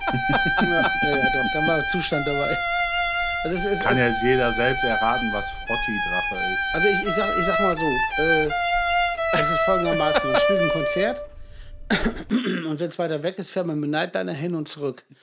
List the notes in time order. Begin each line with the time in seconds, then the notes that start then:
0.00 G5
2.10 F5
3.54 G5
5.66 G#5
6.34 G5
7.05 E5
7.76 A5
8.10 G5
8.49 F5
9.17 E5
9.84 D5